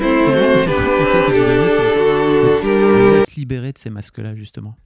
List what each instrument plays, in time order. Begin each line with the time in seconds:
0.00 cello A3, viola C4, violin E4 C5
0.34 violin F#4
0.66 cello B3, viola D4, violin G4 B4
1.01 cello C4
1.33 cello D4, violin A4
1.95 cello D3, violin F#4
2.62 cello G3, violin G4 A#4